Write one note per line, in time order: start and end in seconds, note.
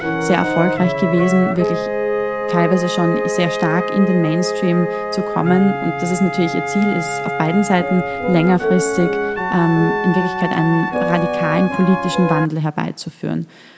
0.00 0.40 E3
0.00 0.40 C#4
0.00 0.40 A#4
0.00 0.77 F#5
0.40 0.77 D#3
0.40 0.79 D#4
0.40 0.79 C5
0.77 1.55 C#3
0.77 1.16 E4
0.77 1.57 C#5
0.77 1.55 E5
1.16 1.55 F#4
1.56 5.43 G#3
1.56 8.59 G#4
1.56 5.47 C5
1.56 5.44 D#5
5.43 7.77 C#3
5.43 10.92 C#5
5.43 8.56 F5
7.79 8.18 C#4
8.20 8.59 B3
8.58 8.98 A3
8.58 9.35 C#4
8.58 9.36 F#5
8.99 9.37 G#3
9.35 9.74 F#3
9.35 11.69 F#4
9.35 10.92 A5
9.74 10.13 G#3
10.13 10.91 F#3
10.91 11.69 B3
10.91 11.68 D5
10.91 12.45 G#5
11.68 12.45 C#4
11.68 12.45 F4
11.68 12.07 C#5
12.12 12.45 B4